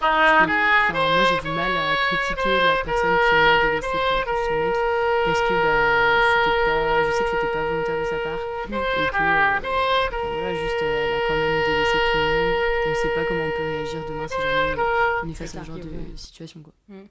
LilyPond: \new Staff \with { instrumentName = "oboe" } { \time 4/4 \tempo 4 = 126 dis'4 gis'4 c''4 cis''4~ | cis''4 c''4 ais'2 | c''4 ais'2.~ | ais'1~ |
ais'2~ ais'16 c''4 g'8.~ | g'16 c''4 ais'2~ ais'8.~ | ais'1~ | ais'2 c''4 ais'4 | }